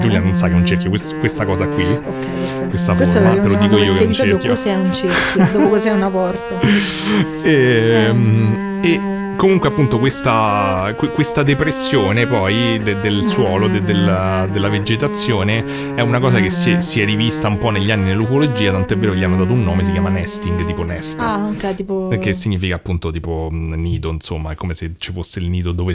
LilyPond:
\new Staff \with { instrumentName = "cello" } { \time 4/4 \tempo 4 = 89 f4. dis8 d4 c4 | f4 g4 c'2 | a4 ais4 dis2 | g2 gis4 cis'8 c'8 |
ais4 c'4 cis'8 c'8 ais8 gis8 | fis8 f8 fis8 dis8 gis4 cis4 | fis8 f8 dis4 gis8 ais8 b4 | fis4 g4 gis4 dis4 | }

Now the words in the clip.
Giulia non sa che è un cerchio, quest- questa cosa qui. Ok, perfetto. Questa Questo forma, te lo dico io che è un cerchio. cos'è un cerchio? Dopo cos'è una porta? Ehm, E comunque appunto questa, que- questa depressione poi de- del Ah. suolo, de- della, della vegetazione è una cosa che si è, si è rivista un po' negli anni nell'ufologia, tant'è vero che gli hanno dato un nome, si chiama nesting, tipo nest. Ah, ok, tipo... Che significa appunto tipo mh, nido, insomma, è come se ci fosse il nido dove